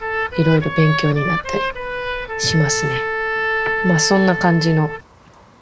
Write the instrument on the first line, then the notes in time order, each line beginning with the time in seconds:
oboe
0.00 A4
0.31 B4
0.60 C#5
1.14 D5
1.44 C5
1.75 B4
2.28 A4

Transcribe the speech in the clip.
いろいろ勉強になったりしますね。まあそんな感じの